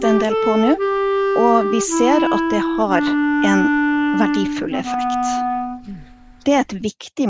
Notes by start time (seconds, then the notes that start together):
0.00 G4
0.26 A4
0.76 G4
1.87 E4
2.86 D4
4.69 C4
4.82 B3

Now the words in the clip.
det en del på nå, og vi ser at det har en verdifull effekt. Mm. Det er et viktig